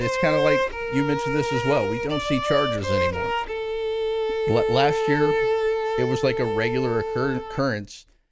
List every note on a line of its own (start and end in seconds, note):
0.00 0.69 C5
0.71 2.09 A#4
2.09 2.78 D5
2.82 3.12 C5
3.12 3.46 A#4
3.47 7.60 A4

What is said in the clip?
It's kind of like you mentioned this as well. We don't see charges anymore. L- last year, it was like a regular occur- occurrence.